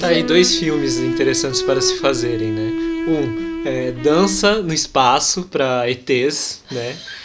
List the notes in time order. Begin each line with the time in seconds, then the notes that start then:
0.00 B3
0.49 E4
1.48 F#4
1.98 E4
3.96 D#4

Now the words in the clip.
Tá aí dois filmes interessantes para se fazerem, né? Um, é, dança no espaço para ETs, né?